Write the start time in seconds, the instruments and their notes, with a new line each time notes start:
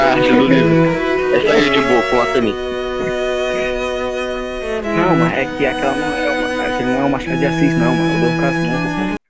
0.00 cello B3, viola D#4, violin F#4 B4
0.46 cello E3, viola E4, violin G#4
0.71 violin F#4
0.85 violin A#4
0.93 cello E4, viola F#4, violin B4
1.21 cello D#4
1.45 cello C#4, viola G#4, violin C#5 E5
1.93 cello A#3, viola F#4
2.40 cello B3, violin B4 D#5
4.61 cello A3
4.82 cello G#3, viola E4, violin E5
5.06 cello E3
5.32 cello B3, viola D#4, violin F#5
7.24 cello E3, viola E4, violin G#5
8.70 viola D4
8.96 cello F#3
9.10 cello G#3